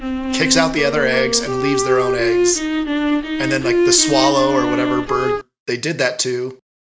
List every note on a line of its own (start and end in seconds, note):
0.00 0.72 C4
0.76 1.46 A#3
1.46 2.18 G4
2.18 2.54 F4
2.55 2.86 D#4
2.86 3.22 D4
3.23 3.59 D#4
3.63 3.97 F4
3.97 4.33 D#4
4.33 5.05 D4
5.07 5.41 G#4